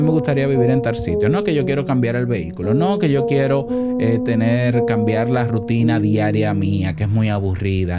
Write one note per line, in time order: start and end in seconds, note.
0.00 0.53 B3
0.54 1.06 A#3
1.06 1.58 G#3
1.58 2.62 F#3
2.62 3.14 G#3
3.16 3.67 A#3
3.67 4.72 B3
4.72 5.78 A#3
5.79 6.84 D#3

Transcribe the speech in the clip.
me gustaría vivir en tal sitio. No, que yo quiero cambiar el vehículo. No, que yo quiero eh, tener, cambiar la rutina diaria mía, que es muy aburrida.